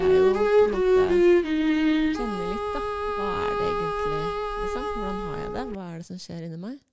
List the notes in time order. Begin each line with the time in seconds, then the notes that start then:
0.00 F#4
0.34 G#4
0.73 F#4
1.07 F4
1.43 D#4
2.14 G#4